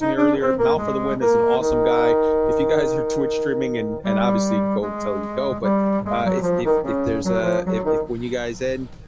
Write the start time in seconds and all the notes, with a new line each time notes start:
0.00 D#4
0.16 D4
0.41 C4
0.58 A#3
0.76 G#3
1.20 A#3
1.59 D#3
4.03 G3
4.80 G#3
5.62 G3
6.05 G#3
6.24 F#3
6.41 F3
6.64 D#3
6.82 C#3
7.24 F#3
7.41 F3
7.65 F#3
7.83 D#3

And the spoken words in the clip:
to me earlier. Mal for the win is an awesome guy. If you guys are Twitch streaming and and obviously go tell you go, but uh, if if if there's a if, if when you guys end,